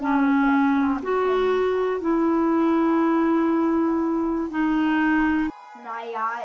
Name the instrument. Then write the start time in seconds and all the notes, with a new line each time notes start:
clarinet
0.00 C#4
1.02 F#4
2.00 E4
4.50 D#4